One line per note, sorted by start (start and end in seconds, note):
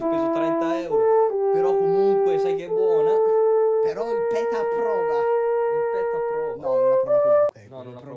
0.00 0.86 E4
0.89 1.30 A4
1.30 2.62 G4
2.67 3.96 A4
3.96 6.61 A#4
6.62 7.06 C5
7.06 7.49 D5